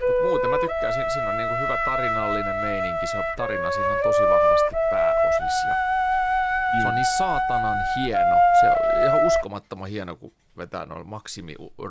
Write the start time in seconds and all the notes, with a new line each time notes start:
0.00 B4
0.67 E5
3.37 C#5
4.01 D5
4.72 E5
5.39 F#5
8.11 F5
8.74 E5